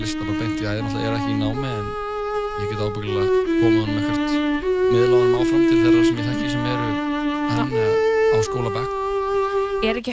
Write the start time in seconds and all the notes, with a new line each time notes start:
0.00 D#4
0.78 C#4
1.53 G#4
3.06 F#4
3.46 E4
3.85 D4
4.62 F#4
5.37 E4
6.15 D4
7.71 A4
8.44 G4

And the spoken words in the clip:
lista bara beint í að ég er ekki í námi en ég get ábyggilega komið honum ekkert miðla honum áfram til þeirra sem ég þekki sem eru enn uh, á skólabekk. Er ekki